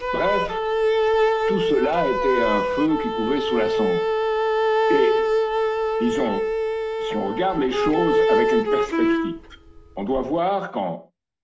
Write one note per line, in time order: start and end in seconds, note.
0.00 0.48 B4
0.48 1.92 A4
1.92 2.88 B4
2.88 7.68 A4
7.70 7.93 G#4
7.93 8.65 A4
8.65 8.89 G#4
8.91 9.39 E4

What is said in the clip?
Bref, tout cela était un feu qui couvait sous la cendre. Et, disons, si on regarde les choses avec une perspective, on doit voir qu'en